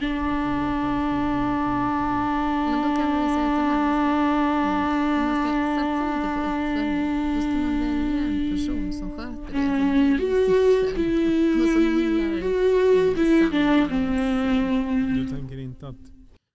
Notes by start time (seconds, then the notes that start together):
0.00 D4
9.52 C#4
10.18 F#4
10.96 E4
12.41 F#4
13.16 E4
13.51 D4
13.89 C4